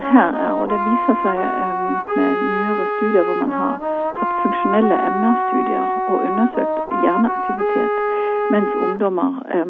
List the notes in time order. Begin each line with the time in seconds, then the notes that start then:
0.00 C#4
0.32 D#4
0.68 F4
1.36 F#4
2.07 G#4
3.46 C#4
3.80 D#4
4.15 F4
4.81 F#4
6.52 D#4
6.90 F4
7.27 F#4
7.58 G#4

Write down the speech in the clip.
her er, og det viser seg med nyere studier hvor man har hatt funksjonelle MR-studier og undersøkt hjerneaktivitet mens ungdommer